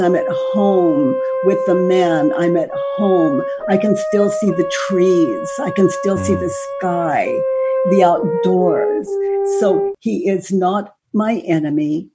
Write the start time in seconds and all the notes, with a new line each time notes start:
0.00 C5
2.68 C#5
3.60 D#5
4.48 C#5
7.23 C5
8.15 A#4
8.57 G#4
9.05 G4